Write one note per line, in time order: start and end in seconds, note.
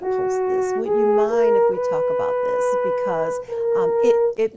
0.01 0.85 F#4
0.85 1.28 G#4
1.29 1.72 A#4
1.72 3.46 B4
3.48 4.35 A#4